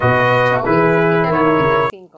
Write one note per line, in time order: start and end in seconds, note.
0.00 0.65 B2
0.00 0.64 F#4
0.00 0.62 B4
0.00 0.61 D#5
0.64 1.28 E3
0.64 1.90 E4
0.64 1.26 G#4
0.64 1.28 B4
1.26 1.58 D#3
1.26 1.90 A#4
1.26 1.90 C#5
1.58 1.90 C#3